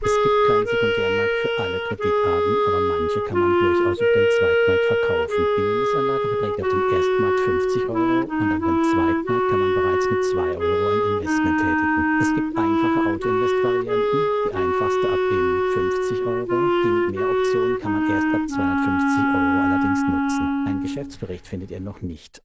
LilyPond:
\new Staff \with { instrumentName = "clarinet" } { \time 4/4 \tempo 4 = 91 gis'4 ais'2 gis'4~ | gis'4 f'4 ais'2 | gis'2 fis'2 | e'8 dis'8 e'4 fis'2 |
gis'4 dis'2 e'4 | fis'4 gis'4 fis'2~ | fis'4 f'4 fis'4 dis'4 | cis'1 | }